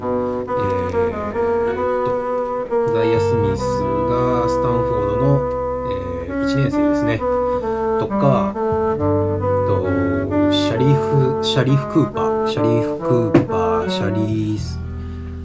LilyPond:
\new Staff \with { instrumentName = "bassoon" } { \time 4/4 \tempo 4 = 134 b,4 b4 ais8 gis8 ais4 | b2 ais2 | b1~ | b2 cis'4 d'4 |
b4 a4 g4 a4 | d4 b4 cis'4 d'4 | a2 gis4 a4 | d4 e4 a4 fis4 | }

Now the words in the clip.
えー、っとザイア・スミスがスタンフォードの、えー、1年生ですね。とかとシャリフシャリフ・クーパー。シャリフ・クーパーシャリー